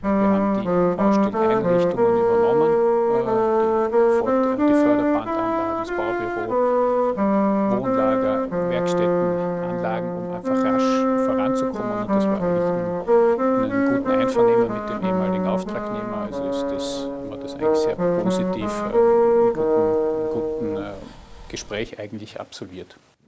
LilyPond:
\new Staff \with { instrumentName = "bassoon" } { \time 4/4 \tempo 4 = 92 g4 f8 g8 a8 f8 ais4~ | ais4 a4 ais8 c'8 d'4 | e'4 f'4 b4 g4 | c'4 f2. |
c'2 gis8 g8 f4 | ais8 c'8 cis'8 c'8 ais8 gis8 fis4 | gis4 cis2 dis8 f8 | fis8 gis8 ais4 dis2 | }